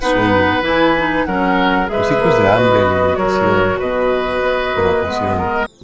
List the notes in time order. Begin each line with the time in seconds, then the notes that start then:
0.00 B3 D#4 B4 F#5
0.61 E3 E4 G#5
0.97 D#4
1.24 F#3 C#4 A#4 F#5
1.86 G#3 G#4 E5
1.92 B4
2.19 A#3
2.53 B3 F#4 D#5
3.15 F#3 A#4 C#5
3.79 B2 B4 D#5
4.42 B3
4.75 A#3
5.05 G#3 B3
5.37 A#4